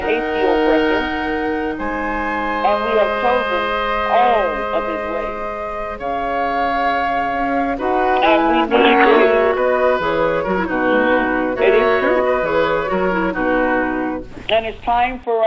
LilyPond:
<<
  \new Staff \with { instrumentName = "flute" } { \time 4/4 \tempo 4 = 135 fis''1 | gis''2 dis''2~ | dis''1~ | dis''4. f''2~ f''8~ |
f''4. fis''4 gis''4 fis''8~ | fis''8 e''4 dis''4 cis''4. | b'2 e''4 dis''4 | cis''2 b'2 | }
  \new Staff \with { instrumentName = "oboe" } { \time 4/4 ais'1 | c''1~ | c''1~ | c''4. cis''2~ cis''8~ |
cis''4. b'2 cis''8~ | cis''4. b'2 ais'8 | fis'2 cis''4. b'8~ | b'4 ais'4 fis'2 | }
  \new Staff \with { instrumentName = "clarinet" } { \time 4/4 dis'1~ | dis'2 gis'2~ | gis'1~ | gis'1~ |
gis'4. fis'4 e'4 cis'8~ | cis'8 fis'2 gis'4 fis'16 e'16 | dis'2 fis'2 | gis'4 fis'8 e'8 dis'2 | }
  \new Staff \with { instrumentName = "bassoon" } { \time 4/4 dis1 | gis1~ | gis1~ | gis4. cis2~ cis8~ |
cis8 cis'4 dis'4 e'4 ais8~ | ais4. b4 e4 fis8 | b,2 ais4 b4 | e4 fis4 b,2 | }
>>